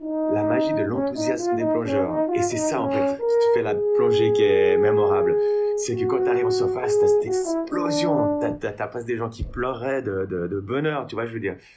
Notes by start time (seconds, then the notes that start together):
0.00 D#4
0.91 C#4
1.15 D#4
1.38 F4
1.58 D#4
1.85 C#4
2.06 D#4
2.27 F4
2.50 D#4
2.73 C#4
3.19 A#4
3.65 G#4
5.89 F#4
6.80 G#4
7.26 F#4
7.45 E4
7.71 D4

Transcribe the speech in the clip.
la magie de l'enthousiasme des plongeurs. Et c'est ça, en fait, qui te fait la plongée qui est mémorable. C'est que quand tu arrives en surface, t'as cette explosion, t'as, t'as, des gens qui pleuraient de, de bonheur, tu vois, je veux dire.